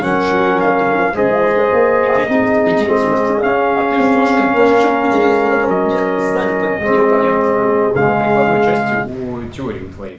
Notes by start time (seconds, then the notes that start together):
0.00 F#3 C#4 A#4 F#5
0.60 F5
1.13 G#3 G#4 C5 D#5
1.72 A#3
2.28 C4 D#4 G#4
2.85 G#3 C4
3.41 C#4 F5
3.96 C4
4.53 A#3 A#4
5.11 G#3
5.67 F#3 D#5
6.79 G#3 C4 G#4
7.95 C#3 G#3 F5